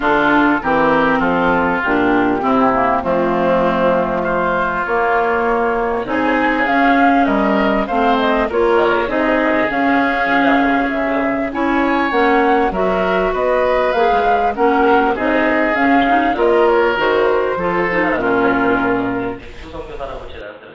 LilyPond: <<
  \new Staff \with { instrumentName = "flute" } { \time 4/4 \tempo 4 = 99 a'4 ais'4 a'4 g'4~ | g'4 f'2 c''4 | cis''2 gis''4 f''4 | dis''4 f''8 dis''8 cis''4 dis''4 |
f''2 e''4 gis''4 | fis''4 e''4 dis''4 f''4 | fis''4 dis''4 f''4 dis''8 cis''8 | c''2 ais'2 | }
  \new Staff \with { instrumentName = "oboe" } { \time 4/4 f'4 g'4 f'2 | e'4 c'2 f'4~ | f'2 gis'2 | ais'4 c''4 ais'4 gis'4~ |
gis'2. cis''4~ | cis''4 ais'4 b'2 | ais'4 gis'2 ais'4~ | ais'4 a'4 f'2 | }
  \new Staff \with { instrumentName = "clarinet" } { \time 4/4 d'4 c'2 d'4 | c'8 ais8 a2. | ais2 dis'4 cis'4~ | cis'4 c'4 f'4 dis'4 |
cis'2. e'4 | cis'4 fis'2 gis'4 | cis'4 dis'4 cis'8 dis'8 f'4 | fis'4 f'8 dis'8 cis'2 | }
  \new Staff \with { instrumentName = "bassoon" } { \time 4/4 d4 e4 f4 ais,4 | c4 f2. | ais2 c'4 cis'4 | g4 a4 ais4 c'4 |
cis'2 cis4 cis'4 | ais4 fis4 b4 ais16 gis8. | ais4 c'4 cis'4 ais4 | dis4 f4 ais,2 | }
>>